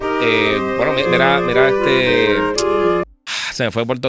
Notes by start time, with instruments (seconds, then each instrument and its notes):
0.00 tuba D#4, clarinet G4, violin A#4, flute D#5
0.48 tuba C4, violin C5
0.99 tuba F3, clarinet G#4, flute D5
1.51 tuba G3, clarinet G4, violin B4
1.78 clarinet F4
2.02 tuba G#3, clarinet D#4, violin C5, flute C5
2.28 violin A#4
2.53 tuba G3, clarinet F4, violin G#4, flute D5
2.80 tuba F3